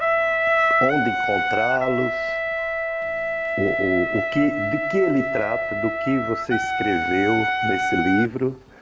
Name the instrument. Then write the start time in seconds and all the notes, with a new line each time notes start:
trumpet
0.00 E5
0.89 F#5
1.80 E5
6.50 F#5